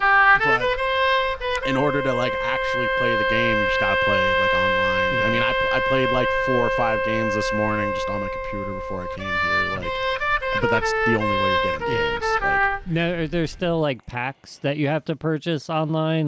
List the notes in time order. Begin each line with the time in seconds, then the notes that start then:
0.00 G4
0.39 A4
0.59 B4
0.76 C5
1.40 B4
1.61 C5
9.18 D5
9.81 C5
10.19 D5
10.41 C5
10.61 A#4
10.80 A4
11.19 C5
11.79 A#4
12.21 A4
12.40 G4